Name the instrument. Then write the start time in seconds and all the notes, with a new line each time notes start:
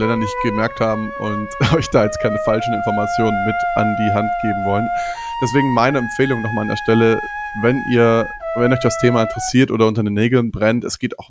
flute
0.00 B4
0.65 C#5
1.95 D#5
2.57 F5
5.14 A#5
5.83 G#5
8.40 E5
9.33 F#5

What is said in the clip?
Länder nicht gemerkt haben und euch da jetzt keine falschen Informationen mit an die Hand geben wollen. Deswegen meine Empfehlung nochmal an der Stelle, wenn ihr wenn euch das Thema interessiert oder unter den Nägeln brennt, es geht auch